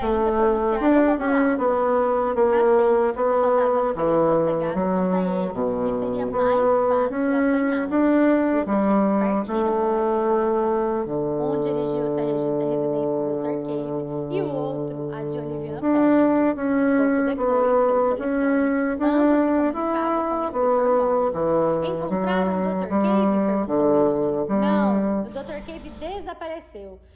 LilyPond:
\new Staff \with { instrumentName = "bassoon" } { \time 4/4 \tempo 4 = 76 a4 d'8 cis'8 b4 ais4 | b4 e4 fis4 b,4 | b4 cis'4 d'4 g4 | a2 d2~ |
d1 | d'4 cis'4 b4 cis'4 | d'4 e'4 b4 e4 | fis4 g4 d4 g4 | }